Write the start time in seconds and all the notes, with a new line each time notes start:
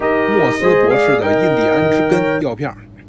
0.00 D#4 G4 A#4 D#5
0.59 G#3 G#4 C5
0.89 D5 F5
1.20 D#4 A#4 D#5 G5
1.82 D#3
2.11 C#5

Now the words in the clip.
莫斯博士的印第安之根药片